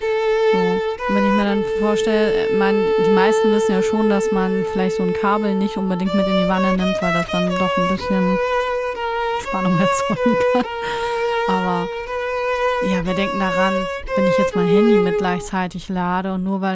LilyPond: \new Staff \with { instrumentName = "violin" } { \time 4/4 \tempo 4 = 124 a'2 b'4 a'4~ | a'1~ | a'1~ | a'8 d''4 cis''8 dis''8 e''8 dis''8 cis''8~ |
cis''8 b'2 ais'4 cis''8~ | cis''4 b'4 ais'2~ | ais'4 b'2 cis''4~ | cis''4 c''4 gis'2 | }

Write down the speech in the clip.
So. Und wenn ich mir dann vorstelle, man, die meisten wissen ja schon, dass man vielleicht so ein Kabel nicht unbedingt mit in die Wanne nimmt, weil das dann doch ein bisschen Spannung erzeugen kann. Aber ja, wir denken daran, wenn ich jetzt mein Handy mit gleichzeitig lade und nur weil